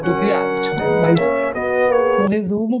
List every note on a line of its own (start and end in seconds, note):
0.00 0.78 F#3
0.00 0.75 C#4
0.00 0.80 A#4
0.00 1.15 F#5
0.79 1.16 G#3
0.79 1.16 D#4
0.79 1.16 B4
1.15 1.54 A#3
1.15 1.54 C#4
1.15 1.53 C#5
1.15 1.52 E5
1.53 1.88 B3
1.53 2.27 B3
1.53 1.91 F#4
1.53 1.91 D#5
1.88 2.25 A#3
1.88 2.27 G#4
1.88 2.27 C#5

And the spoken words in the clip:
do reality, né? Mas um resumo,